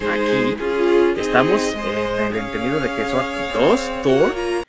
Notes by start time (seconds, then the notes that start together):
0.00 G#3 D#4 G#4 C5
0.57 C#4 F4 G#4
1.14 C4 D#4 G#4 D#5
1.73 G#3 G#4 C5
2.32 C#4 C#5 F5
3.49 C4
4.06 A#3 F#4 F#5
4.34 F4 A#5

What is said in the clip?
Aquí estamos en el entendido de que son dos Thor